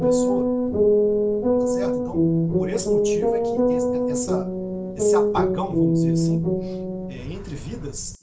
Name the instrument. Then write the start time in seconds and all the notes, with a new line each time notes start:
tuba
0.00 B3
0.73 G#3
1.42 B3
2.13 E3
2.52 F#3
2.84 G#3
3.21 A#3
3.56 B3
4.27 F#3
4.98 G#3
5.36 F#3
5.72 E3
6.44 F#3